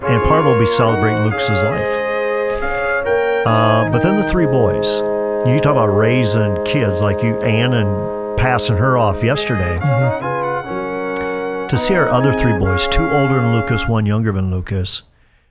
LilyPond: <<
  \new Staff \with { instrumentName = "trumpet" } { \time 4/4 \tempo 4 = 138 cis''2 fis''4 f''4 | dis''2 f''4 g''4 | gis''4 g''4 gis''2~ | gis''1~ |
gis''1~ | gis''4. dis''4 f''8. fis''16 gis''8 | fis''1 | gis''4 f''2. | }
  \new Staff \with { instrumentName = "horn" } { \time 4/4 gis'4 ais'4. c''8 cis''4 | c''2 cis''2 | c''4 ais'4 c''2~ | c''1~ |
c''1~ | c''2~ c''8 cis''4 b'8~ | b'8 ais'2~ ais'8 b'8 a'8 | gis'1 | }
  \new Staff \with { instrumentName = "trombone" } { \time 4/4 f'2 fis'4 gis'4~ | gis'2. ais'4 | dis'1~ | dis'1~ |
dis'1~ | dis'4. gis'4 cis'8 dis'8 f'8~ | f'8 cis'2~ cis'8 dis'4~ | dis'4 cis'2. | }
  \new Staff \with { instrumentName = "tuba" } { \time 4/4 cis'8 c'8 ais4 dis'4 cis'4 | gis2 cis'4 ais4 | dis'4 dis4 gis2~ | gis1~ |
gis1~ | gis2~ gis8 cis'4 cis8~ | cis8 fis2~ fis8 b4 | c'4 cis'2. | }
>>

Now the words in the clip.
And part of it will be celebrating Lucas's life. Uh, but then the three boys. You talk about raising kids like you, Ann, and passing her off yesterday. Mm-hmm. To see our other three boys, two older than Lucas, one younger than Lucas,